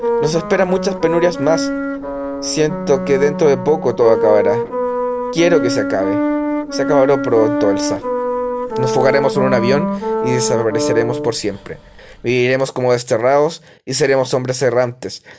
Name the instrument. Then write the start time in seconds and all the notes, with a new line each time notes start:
bassoon
0.00 A#3
0.31 G#3
0.66 F#3
0.99 B3
1.32 C#4
2.00 C#3
2.67 F#3
3.98 A#3
4.69 B3
5.35 C#4
5.98 D4
6.68 C#4
7.33 D4
8.01 B3
8.69 A3
9.33 G3
9.99 A3
10.67 D3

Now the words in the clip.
Nos esperan muchas penurias más. Siento que dentro de poco todo acabará. Quiero que se acabe. Se acabará pronto, Elsa. Nos fugaremos en un avión y desapareceremos por siempre. Viviremos como desterrados y seremos hombres errantes.